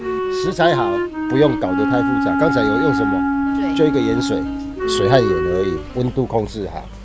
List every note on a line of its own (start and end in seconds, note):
0.00 0.53 F#4
0.56 1.09 F4
1.09 1.62 D#4
1.62 4.76 C#4
4.76 5.81 F#4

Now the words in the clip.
食材好，不用搞得太复杂。刚才有用什么？就一个盐水，水和盐而已，温度控制好，